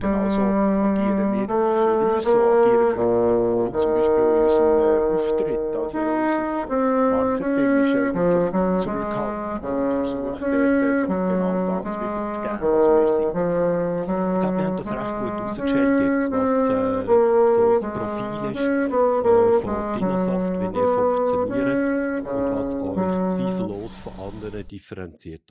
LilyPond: \new Staff \with { instrumentName = "bassoon" } { \time 4/4 \tempo 4 = 81 g2 a4 ais4 | ais,4 dis2. | dis'4 c'4 cis'4 f8 fis8 | gis4 cis4 cis'4 fis4 |
gis4 dis4 f4 fis4 | gis4 cis'4 c'4 ais4 | gis4 cis'8 b8 ais8 gis8 fis4 | b4 cis'4 cis4 fis4 | }